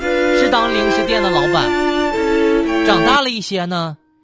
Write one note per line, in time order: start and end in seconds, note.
0.00 0.53 D4
0.00 0.52 F4
0.00 0.52 B4
0.00 0.53 F5
0.52 1.06 E4
0.52 1.06 G4
0.52 1.59 C5
0.52 1.07 G5
1.07 1.59 F4
1.07 2.13 F4
1.07 2.65 A5
1.59 2.12 D4
1.59 2.12 D5
2.12 2.64 C#4
2.12 3.16 E4
2.12 2.65 A4
2.64 3.16 A3
2.64 3.16 C#5
2.64 3.16 G5